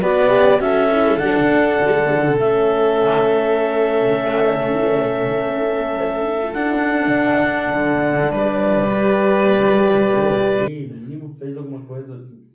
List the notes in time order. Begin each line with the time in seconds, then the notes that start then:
0.00 B3 F#4 B4 D5
0.28 G4
0.59 C#4 F#4 A4 E5
0.91 E4
1.17 D4 F#5
1.81 D3
2.39 A3 C#4 E5
6.53 D4 F#5
7.73 D3
8.31 G3 B4 D5
8.92 G4